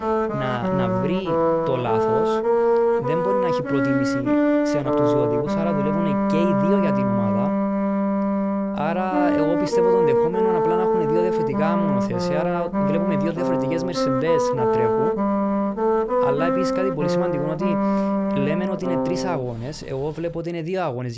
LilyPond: \new Staff \with { instrumentName = "bassoon" } { \time 4/4 \tempo 4 = 99 a8 gis8 fis4 e4 a4 | ais4 b4 cis'4 d'4 | d4 g2.~ | g2. d'4 |
ais4 a2 g4 | f4 g4 c4 c'8 b8 | a4 g4 a8 b8 c'4 | f4 g2 c4 | }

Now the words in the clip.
να, να βρει το λάθος, δεν μπορεί να έχει προτίμηση σε ένα από τους δύο οδηγούς. Άρα δουλεύουν και οι δύο για την ομάδα. Άρα, εγώ πιστεύω τον δεχόμενο απλά να έχουν δύο διαφορετικά μονοθέσια. Άρα, βλέπουμε δύο διαφορετικές Mercedes να τρέχουν. Αλλά επίσης κάτι πολύ σημαντικό είναι ότι λέμε ότι είναι τρεις αγώνες. Εγώ βλέπω ότι είναι δύο αγώνες.